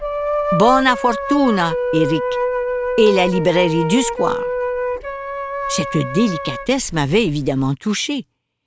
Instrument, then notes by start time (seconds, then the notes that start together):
flute
0.00 D5
0.84 C#5
1.67 B4
3.31 A#4
4.15 B4
5.02 C#5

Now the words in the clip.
Bona fortuna, Eric, et la librairie du Square. Cette délicatesse m'avait évidemment touché.